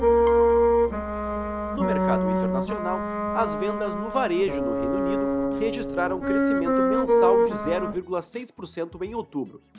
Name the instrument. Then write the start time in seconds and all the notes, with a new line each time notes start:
bassoon
0.00 A#3
0.90 G#3
1.78 F#3
2.66 G#3
4.46 C#3
6.19 C#4
6.64 C4
7.06 A#3
7.48 G#3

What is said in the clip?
No mercado internacional, as vendas no varejo no Reino Unido registraram um crescimento mensal de 0,6% em outubro.